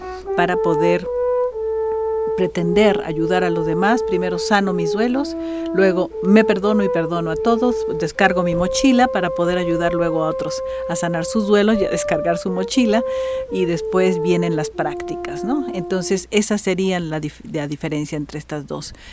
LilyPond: \new Staff \with { instrumentName = "horn" } { \time 4/4 \tempo 4 = 118 fis'8 g'8 a'4 b'4 a'4~ | a'4 gis'4 a'2~ | a'4 gis'4 e'2 | a'4 b'4 a'2 |
c''1~ | c''2. d''4~ | d''8 ais'8 c''4. ais'8 a'4~ | a'4 f'2. | }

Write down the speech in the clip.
para poder pretender ayudar a los demás, primero sano mis duelos, luego me perdono y perdono a todos, descargo mi mochila para poder ayudar luego a otros a sanar sus duelos y a descargar su mochila y después vienen las prácticas, ¿no? Entonces esa sería la, la diferencia entre estas dos